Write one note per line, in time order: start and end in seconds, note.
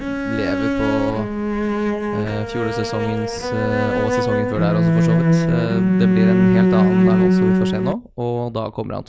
0.00 1.13 C#4
1.13 2.26 G#3
2.28 3.41 A#3
3.41 4.54 B3
4.56 5.68 E3
5.68 7.92 F#3